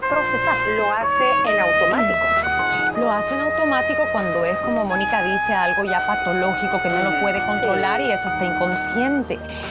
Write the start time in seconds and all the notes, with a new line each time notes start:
0.01 C5
1.01 C#5
1.45 D#5
1.96 E5
2.43 F#5
2.94 D#5
4.88 G#5
5.86 F#5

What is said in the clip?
procesar. Lo hace en automático. Lo hace en automático cuando es, como Mónica dice, algo ya patológico que no lo puede controlar y es hasta inconsciente.